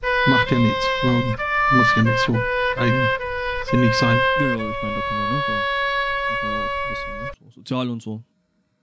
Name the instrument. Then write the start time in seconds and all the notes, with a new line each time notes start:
oboe
0.02 B4
0.45 C5
1.38 D5
2.04 C5
2.33 B4
2.76 C5
3.19 B4
3.66 C5
4.58 C#5